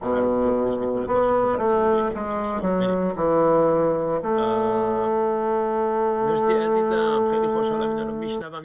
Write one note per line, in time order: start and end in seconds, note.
0.01 1.07 B2
1.07 1.57 B3
1.57 2.10 A3
2.14 2.61 G#3
2.61 3.14 F#3
3.15 4.21 E3
4.22 8.42 A3